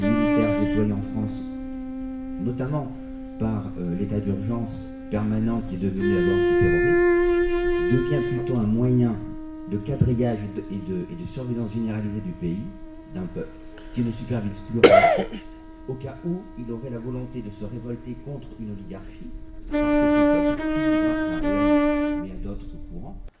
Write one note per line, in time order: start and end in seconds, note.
0.00 0.86 D4
0.86 6.00 C4
6.00 8.56 F4
8.56 19.71 D#4
19.71 20.56 D4
20.58 21.41 D#4
21.41 22.27 D4